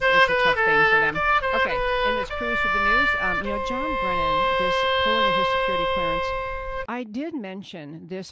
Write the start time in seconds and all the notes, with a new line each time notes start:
0.01 C5
0.27 B4
0.55 A4
1.14 D5
1.41 C5
1.68 B4
2.29 D5
3.44 C5